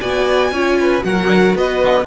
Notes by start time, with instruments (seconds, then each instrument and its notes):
0.00 cello B3, viola F#4, violin D5 G#5
0.51 cello C#4, viola F4, violin C#5
0.80 violin B4
1.01 cello F#3, viola F#4, violin A#4 F#5
1.55 cello B3, violin B4 D#5